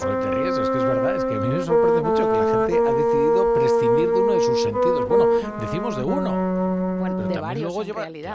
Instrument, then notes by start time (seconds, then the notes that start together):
bassoon
0.00 C4
1.68 A#3
2.01 A3
2.69 A#3
4.72 B3
5.08 A#3
5.40 G#3
6.05 F#3